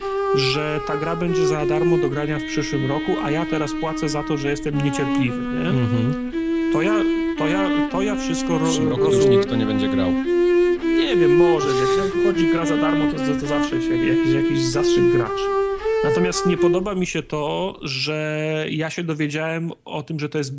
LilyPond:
\new Staff \with { instrumentName = "viola" } { \time 4/4 \tempo 4 = 114 g'4 gis'4. fis'8 f'4 | dis'1~ | dis'4 cis'4 b2 | e'2 d'4 c'4~ |
c'4 g4 c'4. f'8~ | f'8 e'8 f'4 g'4 f'8 e'8 | d'4 c'8 d'8 e'2 | f'4 g'4 a'4 g'8 f'8 | }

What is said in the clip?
że ta gra będzie za darmo do grania w przyszłym roku, a ja teraz płacę za to, że jestem niecierpliwy, nie? Mhm. To, ja, to, ja, to ja wszystko ro, W przyszłym roku to już rozumiem. nikt to nie będzie grał. Nie wiem, może, wiesz, jak wychodzi gra za darmo, to, to, to zawsze się jakiś, jakiś zastrzyk graczy. Natomiast nie podoba mi się to, że ja się dowiedziałem o tym, że to jest